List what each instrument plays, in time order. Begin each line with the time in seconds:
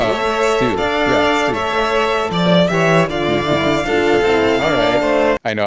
0.00 cello A3, horn A4, violin C#5 E5
0.77 cello D4, violin D5 F5
1.52 cello A3, violin C#5 E5
2.30 cello F3, violin D5
2.67 cello E3, horn G4, violin C#5 E5
3.08 cello D3, horn F4, violin D5 F5
3.45 horn E4
3.84 cello D4, horn F4, violin A4
4.21 cello C4, horn E4
4.60 cello A#3, horn D4, violin D5
5.01 cello A3, violin C5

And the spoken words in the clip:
Um, Stu. Yeah, Stu. Yeah. Let's say I'm Stu. you now. could be Stu for now. All right. I know.